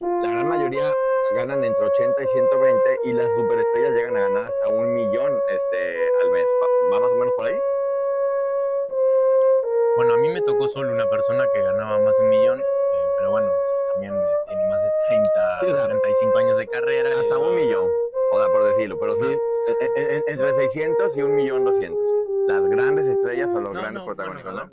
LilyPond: \new Staff \with { instrumentName = "horn" } { \time 4/4 \tempo 4 = 81 f'4 c''4 cis''4 c''4 | ais'4. b'8 cis''2 | b'2 cis''2 | c''4 ais'4 gis'8 cis''4. |
c''4 cis''2 d''8 dis''8~ | dis''4 cis''8 c''4 ais'4.~ | ais'8 c''4 ais'2 c''8 | ais'8 gis'8 g'8 gis'8 g'4. f'8 | }